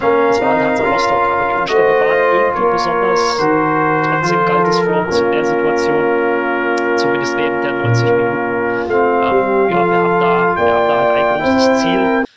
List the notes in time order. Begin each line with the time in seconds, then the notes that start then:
0.00 A#3 C#4 A#4 F5
0.40 C4 D#4
0.84 C#4 F4
1.67 A3 F#4 C5 D#5
2.09 F4
2.54 A#3 A#4 C#5
3.37 D#3 F#4 C5
4.21 F3 F4 A4
4.64 A#4
4.86 D#4
5.06 A#3 C#4 F4
7.83 A#2
8.02 A#3
8.87 A3 C4 F5
9.29 G3 G4
9.68 F3 F4 A4
10.55 A#3 D5 G5
11.39 C4 E4 C5
11.83 A#4